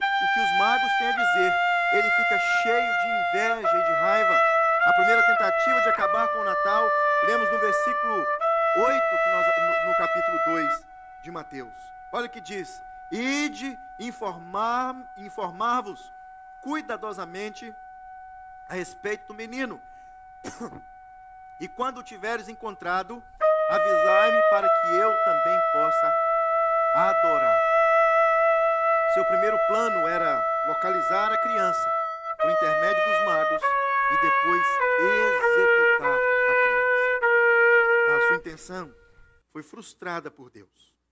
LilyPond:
\new Staff \with { instrumentName = "trumpet" } { \time 4/4 \tempo 4 = 50 g''4 f''2 e''4 | f''8 e''8 d''2 e''4~ | e''4 fis''2.~ | fis''1~ |
fis''2.~ fis''8 dis''8~ | dis''8 e''2.~ e''8~ | e''2. dis''4 | cis''4 b'8 ais'8 b'4 ais'4 | }